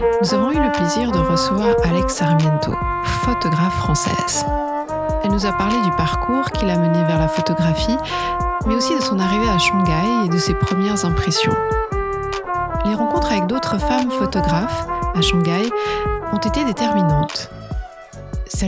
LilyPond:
\new Staff \with { instrumentName = "trombone" } { \time 4/4 \tempo 4 = 111 ais8 c'8 d'4 c'4 ais8 c'8 | d'8 dis'8 f'2. | d'4 dis'4 f'2 | dis'2. f'4 |
c'4 f'2 g'4~ | g'4 a'4 g'4 f'8 e'8 | d'4 e'8 d'8 c'8 d'8 e'8 f'8 | g'4 gis'4 e'4 d'4 | }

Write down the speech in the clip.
nous avons eu le plaisir de recevoir Alex Sarmiento, photographe française. Elle nous a parlé du parcours qui l'a menée vers la photographie, mais aussi de son arrivée à Shanghai et de ses premières impressions. Les rencontres avec d'autres femmes photographes à Shanghai ont été déterminantes. Ça